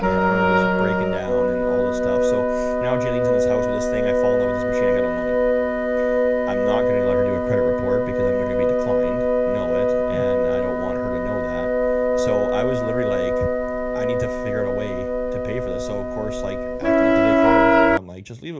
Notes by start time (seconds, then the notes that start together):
0.00 F#3 F#4 A#4 D#5
1.21 B3 B4
16.80 C#4 E4 E5
17.43 A#4